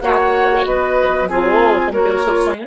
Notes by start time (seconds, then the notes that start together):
0.00 A#3 F#4 C#5 F#5
0.64 B3 B4 D#5
1.28 C4 F4 G#4 G#5
1.91 A#3 F#4 A#4 C#5
2.26 F4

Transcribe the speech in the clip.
teatro também. Eu não vou romper o seu sonho,